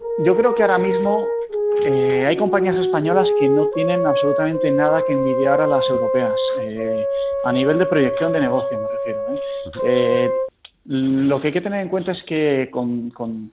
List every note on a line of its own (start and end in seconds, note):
0.00 1.50 A#4
1.50 2.25 G#4
2.26 3.00 F#4
3.00 3.72 G#4
3.72 4.47 C#5
4.50 6.75 C5
6.75 9.75 C#5
9.75 10.49 C5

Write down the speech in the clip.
yo creo que ahora mismo eh, hay compañías españolas que no tienen absolutamente nada que envidiar a las europeas, eh, a nivel de proyección de negocio me refiero. lo que hay que tener en cuenta es que con,